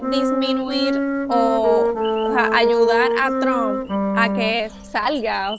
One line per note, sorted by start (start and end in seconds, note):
0.00 0.65 C4
0.66 1.28 C#4
1.28 1.61 C4
1.62 1.94 A#3
1.94 2.58 A3
2.58 3.20 A#3
3.20 3.85 C4
3.88 4.52 G3